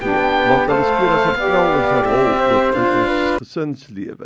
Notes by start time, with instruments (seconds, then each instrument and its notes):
0.00 cello B3, saxophone D4, flute G4, oboe G5
0.66 cello A3, saxophone A4, flute C5, oboe F5
1.35 cello B3, saxophone G4, flute D5
2.04 cello C4, oboe E5
2.39 flute C5
2.72 cello D4, saxophone F4, oboe F5
3.06 flute B4